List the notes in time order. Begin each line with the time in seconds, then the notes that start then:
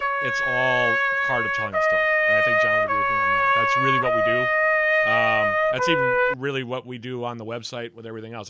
0.00 C#5
1.73 D#5
2.87 C#5
4.03 D#5
5.77 B4